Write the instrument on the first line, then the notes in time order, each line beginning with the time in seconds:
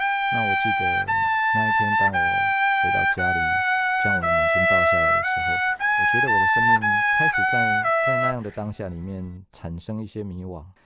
trumpet
0.00 G5
1.07 A5
2.12 G5
3.17 F#5
4.21 E5
5.22 F#5
5.79 G#5
6.27 A5
6.81 G#5
7.33 F#5
7.84 E5